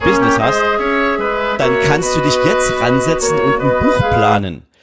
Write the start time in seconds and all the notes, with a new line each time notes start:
0.00 A#3 C#4 G#4 C#5
0.20 G4
0.38 G#3 G#4 C5 D#5
0.78 C#4 C#5 E5
1.18 G#3 B4
1.59 A#3 F#4 C#5
2.00 B3 B4 D#5
3.20 A#3 C#5
3.58 B3 B4 D#5
3.99 G#3 G#4 F5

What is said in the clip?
Business hast, dann kannst du dich jetzt ransetzen und ein Buch planen.